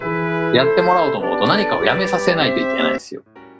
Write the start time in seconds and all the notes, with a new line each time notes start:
0.00 E3 E4 G#4 B4
0.58 A3 A4 C5
1.17 B3 D4 G4 D5
1.50 A4
1.79 G3 G4 B4
2.38 C4 C5 E5